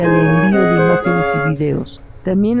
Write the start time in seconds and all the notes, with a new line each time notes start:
0.00 G#3 D#4 C5 G#5
0.24 A#3 C#5
0.51 C4 G#4 D#5 F#5
0.76 G#3 C5
1.03 C#4 C#5 F5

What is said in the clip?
al envío de imágenes y videos. También